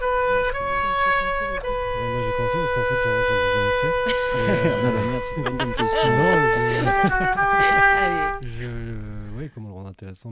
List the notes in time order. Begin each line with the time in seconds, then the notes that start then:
0.00 B4
0.53 C#5
1.63 B4
5.78 A4
6.84 G4
7.09 F#4
7.35 G4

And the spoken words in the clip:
Comment est-ce que. bah, tu veux commencer, vas-y. Ouais, moi j'ai commencé parce qu'en fait j'en ai jamais fait. Et, Ah euh, bah merde, c'était pas une bonne question. non, je, Allez. je, euh, ouais, comment le rendre intéressant?